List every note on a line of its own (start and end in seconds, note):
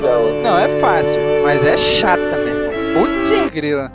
0.00 1.92 D3
0.00 2.73 F#4
0.00 3.12 A4
0.00 2.71 D5
1.92 2.70 D4
2.71 3.49 C#4
2.71 3.49 E4
2.71 3.49 E5
3.12 3.49 G4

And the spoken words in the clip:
Jawa. Não, é fácil, mas é chata, meu irmão. Putz, grila.